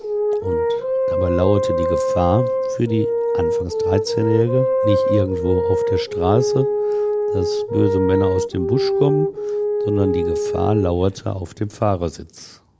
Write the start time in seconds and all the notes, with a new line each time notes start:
0.00 G#4
0.41 A#4
0.80 C5
2.86 A#4
3.67 A4
4.05 A#4
4.46 C5
5.27 A#4
6.07 G#4
7.68 A#4
8.51 G4
9.33 G#4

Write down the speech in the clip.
Und dabei lauerte die Gefahr für die anfangs 13-Jährige nicht irgendwo auf der Straße, dass böse Männer aus dem Busch kommen, sondern die Gefahr lauerte auf dem Fahrersitz.